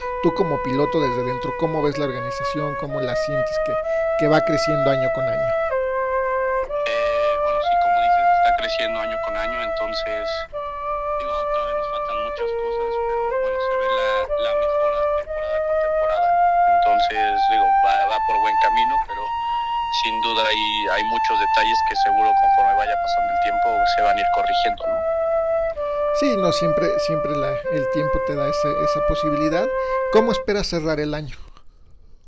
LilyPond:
\new Staff \with { instrumentName = "flute" } { \time 4/4 \tempo 4 = 63 b'2 cis''4 dis''4 | e''2 c''4 d''4 | f''4 e''2 d''4~ | d''4 ais'4 c''4 d''4 |
dis''4 f''4 g''4 a''4 | ais''2 a''4 g''4 | f''2 e''4 d''4~ | d''4 c''8. d''4~ d''16 c''4 | }